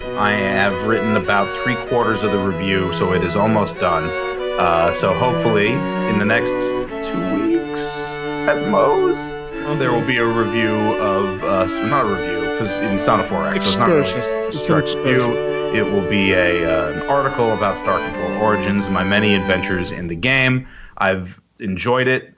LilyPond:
<<
  \new Staff \with { instrumentName = "violin" } { \time 4/4 \tempo 4 = 96 dis''4. e''8 fis''4 dis''4 | e''2 fis''4 d''8 cis''8 | d''4 cis''4 b'4 e''4 | fis''2.~ fis''16 a''8.~ |
a''2~ a''8. g''8 fis''8.~ | fis''16 g''8 fis''8 e''2 d''8.~ | d''2 e''4 fis''4~ | fis''8 g''8 a''4 g''2 | }
  \new Staff \with { instrumentName = "violin" } { \time 4/4 b'2 cis''4 b'4~ | b'2 cis''4 b'4~ | b'4 ais'4 fis'4 a'4~ | a'1~ |
a'16 d''2 e''4 d''8.~ | d''2~ d''16 cis''4 a'8.~ | a'1 | b'4 c''4 b'2 | }
  \new Staff \with { instrumentName = "viola" } { \time 4/4 fis'1 | gis'2 fis'2 | g'8 e'8 cis'8 d'16 e'16 d'4 cis'4 | d'2.~ d'16 e'8.~ |
e'16 f'4 fis'4 e'4 a'8.~ | a'16 d'4 b'4 a'4 fis'8.~ | fis'2 e'4 d'4~ | d'1 | }
  \new Staff \with { instrumentName = "cello" } { \time 4/4 b,4 b4 ais4 b4 | e2 ais4 b4 | e4 fis4 b,4 a4 | d2.~ d16 cis'8.~ |
cis'16 d'2 cis'4 d'8.~ | d'16 b8 a8 g4 a4 d8.~ | d2 cis'4 d'8 cis'8 | b8 a8 g8 fis8 g2 | }
>>